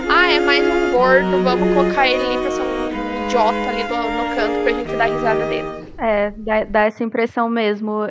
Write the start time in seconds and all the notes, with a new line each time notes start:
0.00 C#4 F4 G#4 F5
0.96 F#3 F#4 A#4 D#5
1.45 F4 G#4
1.93 B3 D#4 F#4
2.42 A#3
2.91 G#3 B4 F5
3.89 A#3 D4 A#4
4.36 G#4
4.84 D#3 A#3 G4 D#5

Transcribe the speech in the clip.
Ah, é mais um gordo, vamos colocar ele ali pra ser um idiota ali do, no canto pra gente dar risada dele. É, dá, dá essa impressão mesmo.